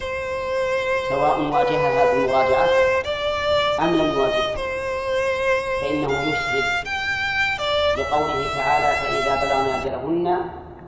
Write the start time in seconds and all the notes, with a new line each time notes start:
0.00 C5
1.52 B4
2.27 C5
3.04 D5
3.80 D#5
4.56 C5
6.08 F5
6.85 G5
7.58 D5
7.96 E5